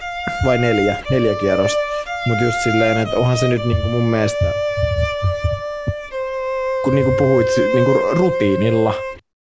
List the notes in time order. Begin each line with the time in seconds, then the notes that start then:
0.00 F5
1.04 D5
2.05 F5
3.05 D#5
3.56 D5
6.10 C5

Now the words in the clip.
vai neljä, neljä kierrosta. Mutta just silleen, että onhan se nyt niin kuin mun mielestä, kun niin kuin puhuit niin kuin rutiinilla,